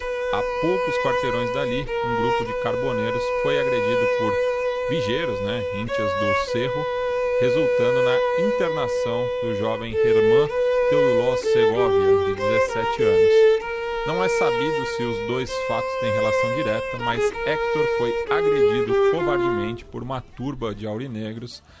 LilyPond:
\new Staff \with { instrumentName = "violin" } { \time 4/4 \tempo 4 = 97 b'2. ais'4 | b'1~ | b'4. cis''4 b'4.~ | b'1 |
a'4 b'4. a'8 g'4 | c''8 ais'8 a'4 ais'2~ | ais'4 c''2~ c''8 ais'16 gis'16 | ais'4. gis'4 g'8 f'4 | }